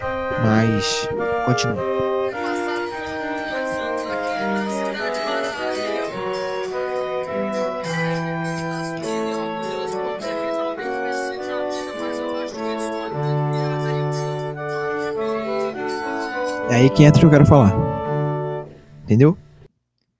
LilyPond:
<<
  \new Staff \with { instrumentName = "clarinet" } { \time 4/4 \tempo 4 = 103 g''2 f''4 dis''4 | f''4 g''2 f''4 | dis''8 e''4 dis''4 cis''4 dis''8~ | dis''8 e''4 g''2 cis''8~ |
cis''4 d''8 e''4 fis''4 d''8~ | d''4. cis''4 d''4.~ | d''4 fis''4 e''4 fis''4~ | fis''4 e''4. d''4. | }
  \new Staff \with { instrumentName = "saxophone" } { \time 4/4 dis''2 d''4 c''4 | ais'2 c''4. ais'8~ | ais'8 gis'4 fis'8 gis'8 ais'4 b'8~ | b'2.~ b'8 a'8~ |
a'4. b'4 fis'4.~ | fis'8 e'4 a'2~ a'8~ | a'4 d''4 cis''8 b'8 a'4 | b'2 a'2 | }
  \new Staff \with { instrumentName = "horn" } { \time 4/4 c''4 ais'4. gis'8 g'4 | f'4 dis'2. | cis'8 b8 cis'8 dis'8 e'8 fis'4.~ | fis'8 b4 e'2~ e'8~ |
e'8 fis'4 e'4 cis'4 d'8~ | d'8 b4 e'4 fis'4.~ | fis'4 a'4. g'8 fis'8 e'8 | d'2 cis'4 fis'4 | }
  \new Staff \with { instrumentName = "double bass" } { \time 4/4 c'8 d'8 dis'4 ais4 c'4 | d'4 dis'8 d'8 c'8 ais8 gis8 g8~ | g8 gis8 ais8 b4 fis4 b8~ | b8 g8 fis8 e2 a8~ |
a8 gis8 fis8 gis4 ais4 b8~ | b8 gis4 a4 d4.~ | d4. d'8 a4 d'8 cis'8 | b8 a8 g4 a4 d4 | }
>>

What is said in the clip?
Mas, continua. Ter passado fome por dois anos aqui na cidade maravilhosa. Eu devia estar sorrindo e orgulhoso por ter finalmente vencido na vida, mas eu acho isso uma grande piada e um tanto quanto perigoso. É aí que entra o que eu quero falar. Entendeu?